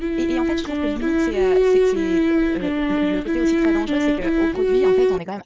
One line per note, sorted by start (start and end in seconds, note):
0.00 0.65 E4
0.66 0.99 D4
1.01 1.33 E4
1.33 1.95 F#4
1.95 2.60 E4
2.61 3.25 D4
3.26 3.87 E4
3.87 4.19 D4
4.22 4.54 E4
4.54 5.18 F#4